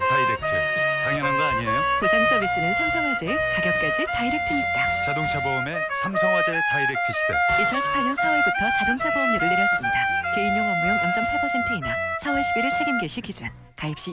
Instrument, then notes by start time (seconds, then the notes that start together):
trumpet
0.00 C5
0.41 D#5
1.21 C5
1.65 C#5
2.01 D#5
2.41 F5
3.26 D#5
4.06 F5
5.72 D#5
5.89 C#5
6.13 D#5
6.52 G#5
6.94 F5
7.13 D#5
7.32 F5
7.73 C#5
8.16 F5
8.54 G5
8.99 E5
9.39 F5
9.82 G5
10.23 F5
11.81 E5
12.26 F5